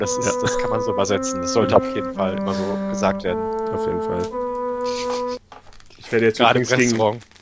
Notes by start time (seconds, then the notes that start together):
0.00 B3
1.06 C4
2.14 G3
3.25 A3
4.30 B3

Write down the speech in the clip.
Das, ist, ja. das kann man so übersetzen. Das sollte mhm. auf jeden Fall immer so gesagt werden. Auf jeden Fall. Ich werde jetzt Gerade übrigens gegen,